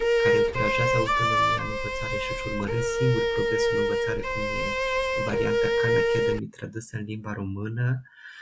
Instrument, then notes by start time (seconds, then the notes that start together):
viola
0.00 A#4
0.54 C5
1.06 D5
1.58 C5
2.67 A#4
4.23 C5
5.32 A#4